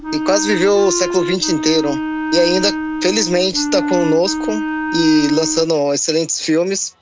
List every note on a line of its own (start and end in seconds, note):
0.00 0.71 D#4
0.71 1.38 F4
1.38 3.50 D#4
3.51 4.21 D4
4.21 5.62 D#4